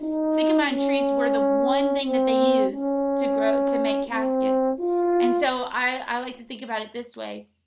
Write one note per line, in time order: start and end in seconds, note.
0.00 0.65 D#4
0.65 2.03 C#4
2.03 2.71 C4
2.71 4.08 C#4
4.09 4.78 C4
4.78 5.47 F4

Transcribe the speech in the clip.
Sycamine trees were the one thing that they used to grow to make caskets. And so I, I like to think about it this way.